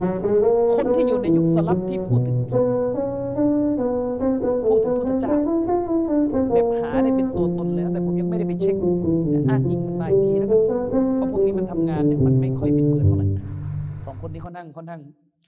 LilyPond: \new Staff \with { instrumentName = "tuba" } { \time 4/4 \tempo 4 = 143 fis8 gis8 ais4 b4 e4 | fis4 b,4 b4 cis'4 | d'4 b4 c'8 b8 a8 b8 | c'8 d'8 e'8 f'8 e'8 d'8 c'8 ais8~ |
ais8 c'4 f2~ f8~ | f8 g8 f8 e8 d8 c8 f4 | g4 a8 b8 c'4 g8 fis8 | e8 d8 c4 d4 g,4 | }